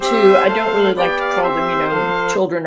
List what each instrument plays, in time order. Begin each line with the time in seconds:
0.00 bassoon C4, saxophone G4, trumpet C5, oboe E5
0.45 bassoon A3, saxophone A4, oboe F5
0.94 bassoon B3, saxophone G4, trumpet D5, oboe G5
1.20 oboe F5
1.42 bassoon C4, trumpet C5, oboe E5
1.89 bassoon F3, saxophone A4, oboe F5